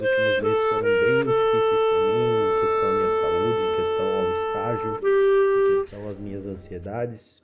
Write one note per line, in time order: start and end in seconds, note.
0.00 0.42 C5
0.42 0.82 A4
0.82 1.23 A#4
1.25 5.00 A4
5.02 5.85 G4